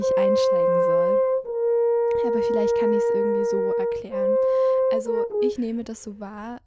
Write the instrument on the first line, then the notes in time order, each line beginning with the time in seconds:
horn
0.00 C5
1.44 A#4
4.10 C5
5.05 A#4
5.30 G#4